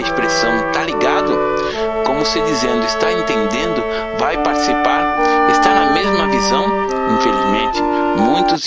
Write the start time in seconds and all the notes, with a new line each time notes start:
0.00 E3 E4 G4 C#5
0.86 D3 F#4 A4 D5
1.29 B4
1.71 A3 A4 C#5 E5
4.30 D4 D5 F#5
5.14 A#3 D4 G5
5.58 A3
6.01 G3 G4 A#5
6.86 C4 D#5 A5
7.72 D4 F4 A#4
8.17 G5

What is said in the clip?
expressão tá ligado? Como se dizendo, está entendendo? Vai participar? Está na mesma visão? Infelizmente, muitos